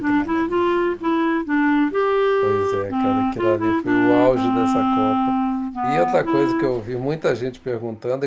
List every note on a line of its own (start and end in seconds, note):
0.00 0.24 D4
0.24 0.48 E4
0.48 0.95 F4
1.00 1.44 E4
1.44 1.91 D4
1.91 2.86 G4
2.87 3.35 C4
3.35 3.57 F4
3.57 3.81 E4
3.83 4.31 D4
4.31 5.72 C4
5.72 6.20 B3
6.22 6.70 E4